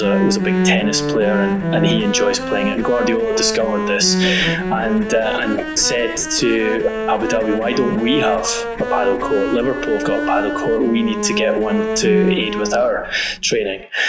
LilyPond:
\new Staff \with { instrumentName = "cello" } { \time 4/4 \tempo 4 = 150 g4 fis4 d4 g4 | e4 b4 c'4 b4 | a4 gis4 fis4 e8 fis8 | gis8 a8 b8 cis'8 dis'8 b8 e'8 dis'8 |
cis'8 b8 a4 b8 a8 gis4 | a4 ais4 b4 cis'4 | d'2. gis4~ | gis4 a4 fis4 gis4 | }